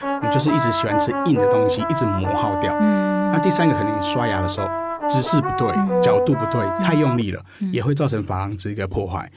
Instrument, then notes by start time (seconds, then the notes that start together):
trombone
0.01 C#4
0.21 D4
0.47 E4
0.88 D4
1.09 C#4
1.34 B3
1.79 E4
2.24 D4
4.57 E4
5.00 D4
5.25 E4
5.42 F#4
5.87 B3
6.31 E4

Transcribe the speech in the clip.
你就是一直喜欢吃硬的东西，一直磨耗掉，嗯。那第三个可能你刷牙的时候。姿势不对，角度不对，太用力了，嗯、也会造成珐琅质一个破坏。